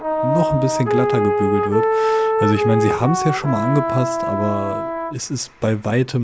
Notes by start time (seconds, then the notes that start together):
0.00 D#4
0.86 G#4
1.71 A4
2.56 G#4
3.00 F#4
3.44 E4